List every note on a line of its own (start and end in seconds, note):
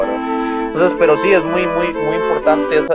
0.00 1.41 A3
0.00 0.73 C4
0.00 0.96 E4
0.00 0.73 A4
0.73 0.97 D4
0.73 0.97 B4
0.96 2.18 E4
0.96 1.45 A4
0.96 1.42 C5
1.42 1.93 G#3
1.42 1.93 B4
1.42 1.90 D5
1.93 2.41 A3
1.93 2.43 A4
1.93 2.40 C5
2.18 2.42 F#4
2.40 2.67 B3
2.40 2.67 D4
2.40 2.88 G4
2.40 2.88 B4
2.67 2.88 C#4
2.67 2.88 E4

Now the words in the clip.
¿verdad? Entonces, pero sí, es muy, muy, muy importante esa,